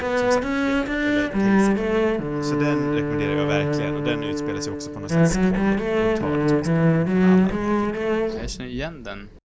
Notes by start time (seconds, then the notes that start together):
0.00 B3
0.42 C#4
0.86 D4
1.33 G3
1.76 A3
2.19 D3
5.09 E3
5.33 F#3
5.56 G3
5.78 A3
6.21 D3
6.64 E3
7.06 F#3
7.51 G#3
7.93 A3